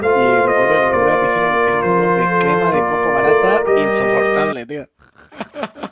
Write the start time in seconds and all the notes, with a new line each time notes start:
0.00 A3 F4 C5 F5
0.47 D#5
0.92 A#3 D5
1.38 A#4
1.82 F3 C5
2.27 A4
2.72 A#3 A#4 D5
3.23 A3
3.64 G3 G4 D#5